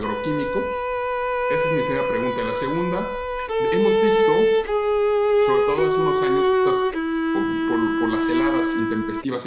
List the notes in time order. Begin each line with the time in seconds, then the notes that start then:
0.03 B4
3.48 A4
4.66 G#4
5.77 F#4
6.93 E4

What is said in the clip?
agroquímicos? Esa es mi primera pregunta. La segunda, hemos visto, sobre todo hace unos años, estas, por, las heladas intempestivas